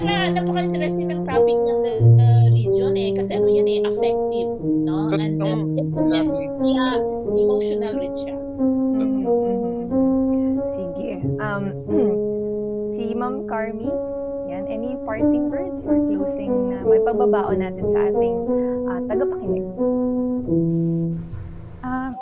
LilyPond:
\new Staff \with { instrumentName = "tuba" } { \time 4/4 \tempo 4 = 91 f2 ais4 ais,4 | g4 gis4 ais4 dis4~ | dis4 dis'8 cis'8 c'8 ais8 gis4 | cis'4 c'4 ais4 c'4 |
cis'4 cis4 gis2~ | gis4 cis'2 d'8 cis'8 | d'8 cis'8 b8 a8 gis8 fis8 gis8 ais8 | b4 fis'8 fis8 b4 e4 | }